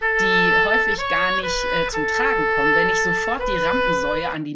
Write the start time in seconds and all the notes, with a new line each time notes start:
0.01 A4
0.98 C#5
1.42 B4
1.92 A4
3.39 B4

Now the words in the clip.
die häufig gar nicht äh, zum Tragen kommen, wenn ich sofort die Rampensäue an die